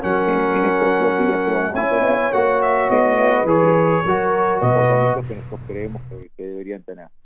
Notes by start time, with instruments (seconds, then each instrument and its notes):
0.00 tuba F#3, trombone C#4, horn A#4, trumpet F#5
1.73 tuba C#4, trombone E4, horn C#5, trumpet G#5
2.01 tuba B3
2.32 tuba A#3, trombone F#4, trumpet F#5
2.62 trumpet E5
2.89 tuba B3, trumpet D#5
3.18 horn B4
3.44 tuba E3, trombone G#4, trumpet C#5
4.05 tuba F#3, trombone F#4, horn A#4
4.61 tuba B2, horn B4, trumpet D#5